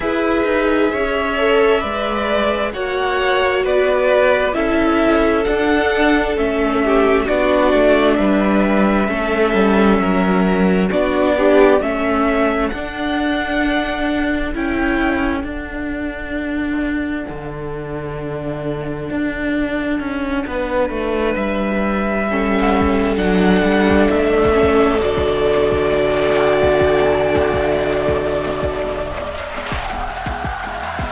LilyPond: <<
  \new Staff \with { instrumentName = "violin" } { \time 4/4 \tempo 4 = 66 e''2. fis''4 | d''4 e''4 fis''4 e''4 | d''4 e''2. | d''4 e''4 fis''2 |
g''4 fis''2.~ | fis''2.~ fis''8 e''8~ | e''4. fis''4 e''4 d''8~ | d''1 | }
  \new Staff \with { instrumentName = "violin" } { \time 4/4 b'4 cis''4 d''4 cis''4 | b'4 a'2~ a'8 g'8 | fis'4 b'4 a'4 ais'4 | fis'8 d'8 a'2.~ |
a'1~ | a'2~ a'8 b'4.~ | b'8 a'2.~ a'8~ | a'1 | }
  \new Staff \with { instrumentName = "viola" } { \time 4/4 gis'4. a'8 b'4 fis'4~ | fis'4 e'4 d'4 cis'4 | d'2 cis'2 | d'8 g'8 cis'4 d'2 |
e'4 d'2.~ | d'1~ | d'8 cis'4 d'4. cis'8 fis'8~ | fis'1 | }
  \new Staff \with { instrumentName = "cello" } { \time 4/4 e'8 dis'8 cis'4 gis4 ais4 | b4 cis'4 d'4 a4 | b8 a8 g4 a8 g8 fis4 | b4 a4 d'2 |
cis'4 d'2 d4~ | d4 d'4 cis'8 b8 a8 g8~ | g4. fis8 g8 a4 d8~ | d1 | }
>>